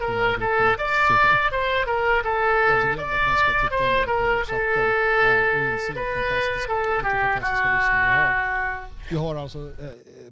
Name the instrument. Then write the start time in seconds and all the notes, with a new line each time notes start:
oboe
0.00 A#4
0.40 A4
0.77 D5
1.51 C5
1.86 A#4
2.24 A4
2.97 D5
3.70 C5
4.06 A#4
4.47 A4
5.95 B4
6.68 A4
7.03 G4
7.41 F#4